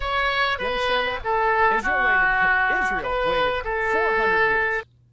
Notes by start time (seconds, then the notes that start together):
0.00 C#5
0.58 B4
1.23 A4
1.82 F#4
3.02 B4
3.64 A4